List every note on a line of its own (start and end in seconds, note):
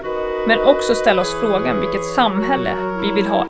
0.00 1.17 D#3
0.00 1.15 F#4
0.00 2.33 B4
0.00 1.18 D#5
1.17 2.32 E3
1.17 2.34 G#4
1.17 3.48 C#5
2.32 3.48 F#3
2.32 2.93 F#4
2.32 3.48 A#4
2.94 3.48 E4